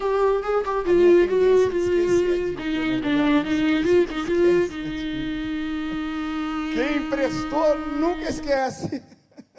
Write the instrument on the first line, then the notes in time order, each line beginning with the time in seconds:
viola
0.00 G4
0.43 G#4
0.64 G4
0.85 F4
1.27 F#4
1.70 F4
2.58 D#4
3.03 D4
3.44 D#4
3.84 F4
4.10 D#4
4.26 F4
4.69 D#4